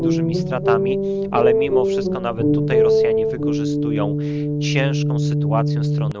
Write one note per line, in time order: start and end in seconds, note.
0.00 0.32 E3
0.32 0.63 F#3
0.63 1.31 G3
1.34 1.68 A3
1.70 2.03 G3
2.03 2.37 F#3
2.39 2.69 D3
2.69 3.36 A3
3.36 6.09 D3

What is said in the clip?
dużymi stratami, ale mimo wszystko nawet tutaj Rosjanie wykorzystują ciężką sytuację strony